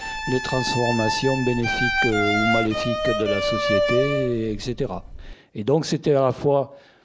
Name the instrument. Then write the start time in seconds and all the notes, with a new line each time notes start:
violin
0.00 A5
1.62 G5
2.12 F5
2.70 D#5
3.25 D5